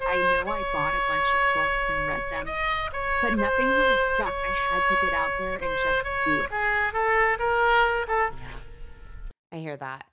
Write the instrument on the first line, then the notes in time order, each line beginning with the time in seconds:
oboe
0.00 C5
0.46 C#5
2.45 D#5
2.92 C#5
3.37 C5
4.24 C#5
5.60 C5
6.03 C#5
6.50 G#4
6.93 A4
7.39 A#4
8.08 A4